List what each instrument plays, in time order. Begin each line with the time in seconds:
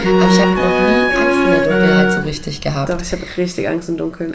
0.00 cello F#3, clarinet F#4, violin A#4, oboe A#5
0.55 cello B3, violin D#5, oboe G#5
1.09 cello C#4, clarinet F4, violin C#5
1.65 cello F#3, clarinet A#4, oboe F#5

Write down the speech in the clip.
Aber ich habe noch nie Angst in der Dunkelheit so richtig gehabt. Doch, ich habe richtig Angst im Dunkeln.